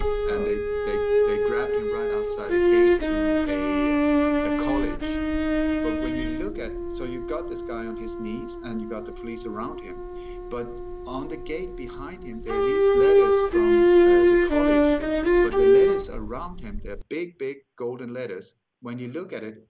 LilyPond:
\new Staff \with { instrumentName = "viola" } { \time 4/4 \tempo 4 = 120 gis'1~ | gis'4 f'4 dis'4 d'4~ | d'2 dis'2~ | dis'4 f'2.~ |
f'1~ | f'1~ | f'4 g'2 f'4~ | f'4 d'4 dis'8 f'8 g'4 | }